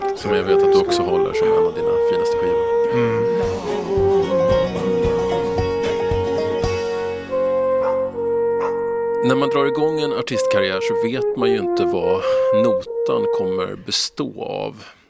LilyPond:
\new Staff \with { instrumentName = "horn" } { \time 4/4 \tempo 4 = 140 g'8 gis'8 g'4 f'8 g'8 a'4 | ais'1~ | ais'8 gis'8 g'4 c''4 ais'4~ | ais'1~ |
ais'4 c''2 ais'4~ | ais'1 | c''4 ais'4 gis'8 g'8 f'4 | ais'8 c''4. ais'2 | }